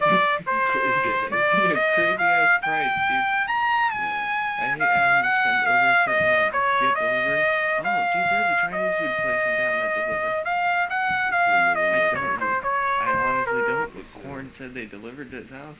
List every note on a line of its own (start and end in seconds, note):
0.00 0.42 D5
0.46 1.30 C5
1.30 1.74 D5
1.74 2.17 D#5
2.18 2.61 F5
2.61 3.47 G5
3.47 3.90 A#5
3.90 4.77 G#5
4.79 5.23 F5
5.23 5.66 F#5
5.66 6.07 F5
6.07 6.50 D#5
6.52 6.95 C#5
6.95 7.82 D#5
7.84 8.71 F5
8.72 10.44 D#5
10.44 10.88 F5
10.89 11.31 F#5
11.31 11.75 F5
11.75 12.15 D#5
12.15 12.37 C#5
12.40 12.62 C5
12.62 13.06 C#5
13.06 13.46 C5
13.46 13.90 A#4